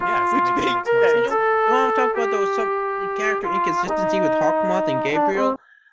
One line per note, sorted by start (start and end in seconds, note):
0.00 0.85 F4
0.85 1.28 A#4
1.30 2.14 A4
2.14 3.43 G4
3.43 3.86 F4
3.88 5.13 D#4
5.13 5.34 D4
5.36 5.56 C4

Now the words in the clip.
Yes, Which it makes, it makes makes more sense. sense You now. I want to talk about though some the character inconsistency with Hawkmoth and Gabriel.